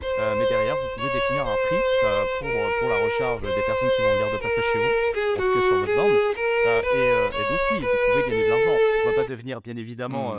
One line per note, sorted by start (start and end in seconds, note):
0.02 0.98 C5
0.98 1.44 C#5
1.44 2.42 C5
2.42 3.39 A#4
3.44 4.40 C5
4.40 5.13 A#4
5.14 5.38 G#4
5.38 5.86 F#4
5.86 6.35 G#4
6.35 6.82 A#4
6.82 7.31 B4
7.31 7.80 C#5
7.82 8.30 B4
8.30 9.27 A4